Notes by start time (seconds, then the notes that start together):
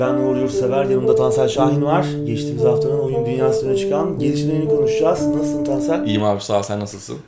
0.01 D4
0.52 G3
1.02 A3
1.55 D3
2.57 A3
3.12 A#3
3.36 A3
3.64 G3
4.17 D3
4.65 A3
5.17 D4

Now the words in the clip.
Ben Uğur Yurtsever, yanımda Tansel Şahin var. Geçtiğimiz haftanın oyun dünyasına çıkan gelişmelerini konuşacağız. Nasılsın Tansel? İyiyim abi sağ ol sen nasılsın?